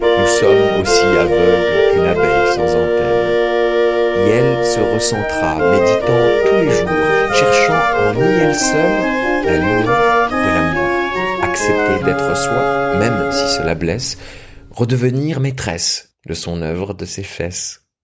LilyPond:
<<
  \new Staff \with { instrumentName = "clarinet" } { \time 4/4 \tempo 4 = 140 d''4 dis''4 f''4 d''4~ | d''8 dis''8 f''4 d''2~ | d''1 | g''4 f''8 dis''8 d''4 dis''8 d''8 |
g''4 f''2 g''4~ | g''4 gis''4 g''4 f''4 | gis''2 ais''8 gis''4 fis''8 | f''1 | }
  \new Staff \with { instrumentName = "viola" } { \time 4/4 ais'2 c''4 ais'4~ | ais'4 c''4 ais'2~ | ais'1~ | ais'4 c''4 ais'2 |
dis''2 d''8 c''8 ais'4 | c''2 ais'8 c''8 d''4 | dis''4 cis''2 c''4 | gis'1 | }
  \new Staff \with { instrumentName = "horn" } { \time 4/4 f'4 g'4 f'2 | g'4 f'2.~ | f'1 | dis'4 c'4 f'4 g'8 gis'8 |
ais'4 c''4 ais'8 gis'8 g'8 f'8 | dis'4. f'8 g'8 gis'8 ais'4 | dis'4 f'4 fis'8 f'8 dis'4 | cis'1 | }
  \new Staff \with { instrumentName = "tuba" } { \time 4/4 ais4 g4 a4 ais4 | a8 g8 a4 ais2~ | ais1 | dis'4 a4 ais8 gis8 g8 f8 |
dis8 g8 gis4 ais4 dis'8 d'8 | c'8 ais8 c'8 d'8 dis'4 ais4 | c'4 cis'4 fis4 gis4 | cis2. cis'4 | }
>>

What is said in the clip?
Nous sommes aussi aveugles qu'une abeille sans antenne. elle se recentra, méditant tous les jours, cherchant en y elle seule la lueur de l'amour. Accepter d'être soi, même si cela blesse, redevenir maîtresse de son œuvre, de ses fesses.